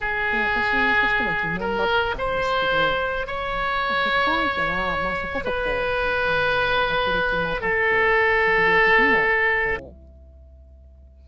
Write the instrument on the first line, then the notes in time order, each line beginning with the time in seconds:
oboe
0.00 G#4
1.60 A#4
2.18 C5
3.27 C#5
5.44 B4
7.61 A4